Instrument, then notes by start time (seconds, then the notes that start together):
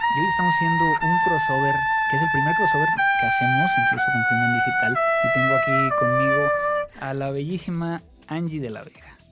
trumpet
0.00 A#5
1.00 A5
2.97 G5
3.96 F#5
4.94 E5
5.89 D5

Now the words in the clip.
Y hoy estamos haciendo un crossover, que es el primer crossover que hacemos, incluso con Crimen Digital. Y tengo aquí conmigo a la bellísima Angie de la Vega